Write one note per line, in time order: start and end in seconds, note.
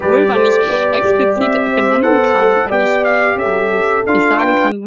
0.00 0.32 G3
0.00 2.02 G4
0.00 0.30 B4
0.00 1.36 D5
0.32 0.66 A3
0.32 0.67 C5
0.68 1.02 B3
0.68 1.70 D5
1.02 1.35 G3
1.35 2.02 C4
1.35 2.02 E5
1.70 2.68 C5
2.02 2.36 B3
2.02 2.69 A4
2.02 2.69 F#5
2.36 2.70 A3
2.68 3.35 B3
2.68 4.04 G4
2.68 3.36 D5
2.68 3.04 G5
3.04 3.38 F5
3.35 4.03 C#4
3.35 4.39 A4
3.35 4.05 E5
4.06 4.72 D4
4.06 4.72 F4
4.06 4.38 F5
4.38 4.72 B4
4.38 4.72 G5